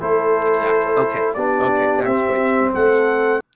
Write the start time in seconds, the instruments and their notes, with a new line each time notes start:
0.00 tuba A3, trombone E4, horn A4, trumpet C5
1.33 tuba B3, trombone D4, horn G4, trumpet D5
2.04 tuba C4, trombone C4, trumpet E5
2.72 tuba A3, horn A4, trumpet F#5